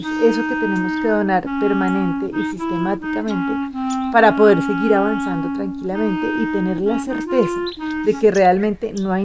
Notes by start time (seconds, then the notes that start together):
0.00 D#4
1.42 C#4
2.29 D#4
2.56 E4
2.99 D#4
3.25 C#4
3.70 C4
4.16 C#4
5.90 D#4
6.81 C#4
7.06 D#4
7.25 F4
7.76 D#4
8.09 C#4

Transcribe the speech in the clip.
es eso que tenemos que donar permanente y sistemáticamente para poder seguir avanzando tranquilamente y tener la certeza de que realmente no hay